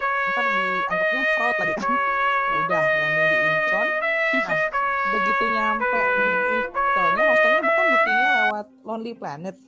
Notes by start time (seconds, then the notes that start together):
0.00 C#5
0.89 D#5
1.80 C#5
2.69 D#5
4.01 E5
4.48 D#5
4.72 C#5
5.79 B4
6.74 C#5
7.16 D#5
7.62 E5
8.06 F#5